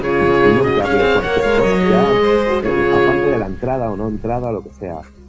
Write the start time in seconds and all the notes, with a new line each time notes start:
0.00 C#3 F4 G#4 C#5
0.62 F#4 D#5
0.82 C#4 G#4 C#5 F5
1.00 C4
1.22 A#3 A#4 F#5
1.41 G#3 F5
1.62 F#3 D#5
1.82 G#4
2.04 G#3
2.22 C5
2.46 F#4
2.62 C#3 F4 G#4 C#5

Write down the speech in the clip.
y tú no puedes darle cualquier cosa. Ya, eh, eh, aparte de la entrada o no entrada, lo que sea,